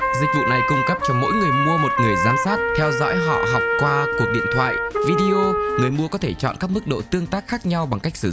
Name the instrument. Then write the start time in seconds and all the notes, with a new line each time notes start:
trumpet
0.00 C5
1.00 C#5
1.96 C5
2.48 A#4
4.94 G#4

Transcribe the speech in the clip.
Dịch vụ này cung cấp cho mỗi người mua một người giám sát, theo dõi họ học qua cuộc điện thoại, video. Người mua có thể chọn các mức độ tương tác khác nhau bằng cách sử